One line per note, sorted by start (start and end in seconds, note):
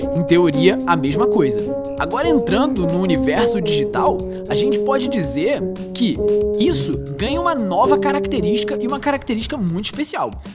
0.00 0.52 C#4
0.52 1.08 C4
1.12 1.66 G#3
1.66 2.22 C#4
2.23 2.48 A#3
2.48 2.76 C4
2.80 3.06 C#4
3.06 3.34 C4
3.36 3.61 A#3
3.61 3.89 G#3
3.94 4.47 F#3
4.47 5.03 G#3
5.04 5.58 C#4
5.58 6.15 F#3
6.17 6.70 G#3
6.70 7.25 C#3
7.25 7.81 C#4
7.84 8.39 G3
8.39 8.95 G#3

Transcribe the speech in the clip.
em teoria, a mesma coisa. Agora entrando no universo digital, a gente pode dizer que isso ganha uma nova característica e uma característica muito especial.